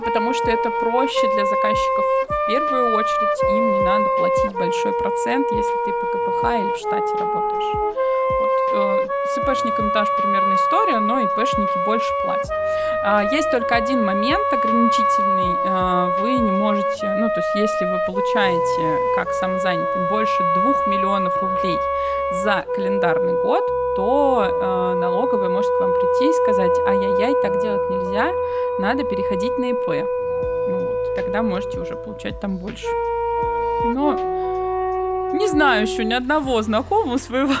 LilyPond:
\new Staff \with { instrumentName = "saxophone" } { \time 4/4 \tempo 4 = 53 ais'4 c''4 d''4 c''4 | ais'2 gis'4 c''4 | cis''2. dis''4 | cis''2. dis''4 |
b'4 cis''2. | b'1~ | b'1~ | b'4 ais'4 fis'2 | }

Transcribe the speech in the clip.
потому что это проще для заказчиков в первую очередь. Им не надо платить большой процент, если ты по КПХ или в штате работаешь. Вот. Э, с ИПшниками та же примерная история, но ИПшники больше платят. А, есть только один момент ограничительный. Э, вы не можете, ну, то есть если вы получаете как самозанятый больше 2 миллионов рублей за календарный год, то э, налоговая может к вам прийти и сказать, ай-яй-яй, так делать нельзя, надо переходить на ИП. Ну вот, тогда можете уже получать там больше. Но не знаю еще ни одного знакомого своего,